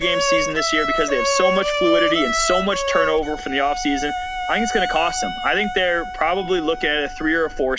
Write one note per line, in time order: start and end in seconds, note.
0.00 0.54 C#5
0.56 1.08 E5
1.08 1.62 C#5
1.62 2.13 D5
2.13 2.67 E5
2.70 3.22 C#5
3.22 7.76 F#5